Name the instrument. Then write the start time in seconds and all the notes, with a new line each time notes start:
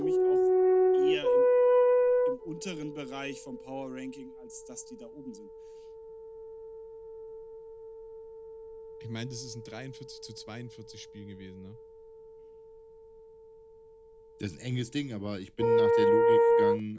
horn
0.00 F#4
1.23 B4
2.38 A4
15.58 A#4